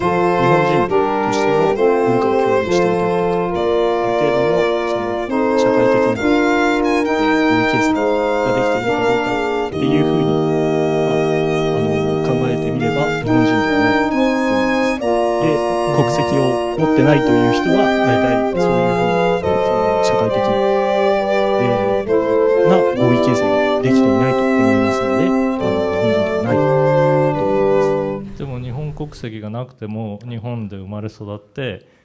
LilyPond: <<
  \new Staff \with { instrumentName = "violin" } { \time 4/4 \tempo 4 = 68 c''4 ais'4 c''2 | d''2 c''4 f''8. gis''16 | g''4 f''2 dis''4~ | dis''2~ dis''8 f''8 g''4 |
gis''4 ais''2 g''4~ | g''4 f''4 dis''4 d''4~ | d''4 c''4 d''4 e''4~ | e''4 d''4 c''4 b'4 | }
  \new Staff \with { instrumentName = "horn" } { \time 4/4 a'4 g'4 f'8 g'8 a'4 | ais'2 a'4 ais'4~ | ais'4 c''4 ais'8 gis'8 g'4~ | g'2~ g'8 gis'8 ais'4 |
c''4 d''2 ais'4 | dis''4 c''8 b'8 c''2 | b'4 a'4 g'2~ | g'4 a'4 g'8 fis'8 g'4 | }
  \new Staff \with { instrumentName = "saxophone" } { \time 4/4 f'4 d'4 c'4 f'4~ | f'2 dis'4 f'4 | dis'2 d'4 ais4~ | ais2. dis'4~ |
dis'4 f'2 dis'8 f'8 | g'4 gis'4 a'4 g'4~ | g'4 e'8 f'8 e'8 d'8 c'4~ | c'4. a8 d'2 | }
  \new Staff \with { instrumentName = "tuba" } { \time 4/4 f4 g4 a4 f4 | ais2 c'4 d'4 | dis'4 gis4 ais4 dis4~ | dis2. dis'8 d'8 |
c'4 ais2 dis'8 d'8 | c'4 f4 fis4 g4~ | g4 a4 b4 c'4~ | c'4 fis4 d4 g4 | }
>>